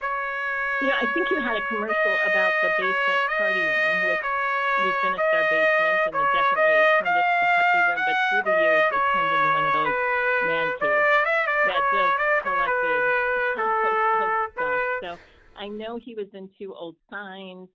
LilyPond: \new Staff \with { instrumentName = "trumpet" } { \time 4/4 \tempo 4 = 128 cis''1 | dis''2 cis''4 dis''4~ | dis''4 cis''2 dis''4~ | dis''4 cis''4 dis''4 f''4~ |
f''4 fis''4 dis''4 cis''4~ | cis''4 b'2 d''4 | e''8 d''8 cis''4 d''8 cis''8 b'4~ | b'4 a'2 b'4 | }